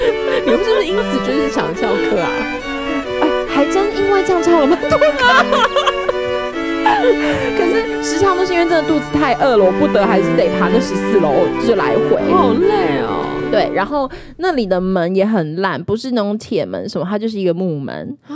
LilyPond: <<
  \new Staff \with { instrumentName = "violin" } { \time 4/4 \tempo 4 = 138 d''2 e''2 | fis''4 g''4 fis''8 e''8 d''4 | e''4 fis''4 e''4 fis''4 | e''8 d''8 cis''4 d''4 e''4 |
fis''4 g''4 fis''2~ | fis''2 b'4 c''4 | d''8 c''8 b'4 a'8 b'16 c''16 a'4 | g'4 a'4 fis'2 | }
  \new Staff \with { instrumentName = "violin" } { \time 4/4 a'4 b'4 d''4 cis''8 b'8 | a'4 b'4 cis''4 b'4 | a'1 | b'4 cis''4 b'4 a'4~ |
a'1~ | a'2 g'2 | a'4 g'2 fis'4 | d'4 e'4 d'2 | }
  \new Staff \with { instrumentName = "viola" } { \time 4/4 fis'2 b'4 a'8 g'8 | fis'8 e'8 d'4 cis'4 fis'4 | e'4 d'4 a4 d'8 cis'8 | b4 fis'2 e'4 |
d'4 cis'4 d'2~ | d'2. e'4 | d'2 e'4 d'8 c'8 | b4 a2. | }
  \new Staff \with { instrumentName = "cello" } { \time 4/4 d'8 cis'8 b4 g4 a4 | d'8 cis'8 b4 ais4 b4 | cis'4 d'4 cis'4 d'4 | gis4 ais4 b4 cis'4 |
d'4 a4 d'2 | d2 g4 fis8 e8 | fis4 g4 c4 d4 | g,4 cis4 d2 | }
>>